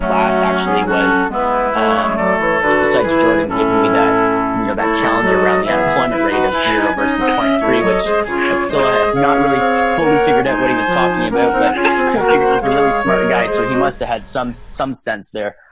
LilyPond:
<<
  \new Staff \with { instrumentName = "flute" } { \time 4/4 \tempo 4 = 138 fis'4. gis'8 a'4 b'4 | cis''4 d''8 cis''8 b'2 | a'2. cis''4 | dis''4 e''4. fis''8 gis''4~ |
gis''8 fis''8 e''4 dis''4 cis''4 | dis''4 f''2 fis''4 | gis''2 fis''4 gis''4 | fis''4 f''4 dis''2 | }
  \new Staff \with { instrumentName = "oboe" } { \time 4/4 cis'2 fis'4 e'4~ | e'4 a'2 gis'4 | e'2. a'4~ | a'4 gis'4 b'2 |
dis''4. cis''4 c''8 gis'4 | c''4 cis''2. | c''2 ais'4 gis'4 | ais'8 c''8 cis''2 c''4 | }
  \new Staff \with { instrumentName = "clarinet" } { \time 4/4 a4. b8 cis'4 b4 | a2 fis'4 e'4 | cis'2. e'4 | fis'4 b4 e'8 fis'8 e'4 |
dis'4 cis'8 e'8 a'8 gis'8 f'4 | gis'2. ais'4 | dis'4 f'8 dis'8 cis'8 dis'8 f'4 | fis'4 gis'4 ais'4 gis'8 fis'8 | }
  \new Staff \with { instrumentName = "bassoon" } { \time 4/4 fis2. gis4 | a8 gis8 fis8 e8 d4 e4 | a,2. a8 gis8 | fis4 e4 e'8 dis'8 e'8 dis'8 |
cis'8 c'8 cis'8 a8 fis8 gis8 cis4 | gis4 cis'4 c'4 ais4 | gis4 f4 ais8 c'8 cis'8 c'8 | ais4 gis4 fis4 gis4 | }
>>